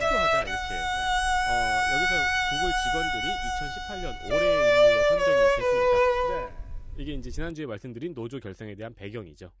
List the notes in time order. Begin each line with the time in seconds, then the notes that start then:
0.00 E5
0.46 F#5
4.30 D5
5.18 C#5
5.59 B4